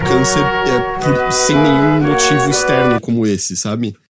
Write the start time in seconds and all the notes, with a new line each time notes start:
0.00 F#3 F#4 A#4 C#5
0.99 B3 B4 D#5
1.51 A#3 G#4 E5
1.76 G#3
1.98 A#3 F#4 C#5 F#5
2.49 B3 B4 D5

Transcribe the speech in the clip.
câncer é, por, sem nenhum motivo externo como esse, sabe?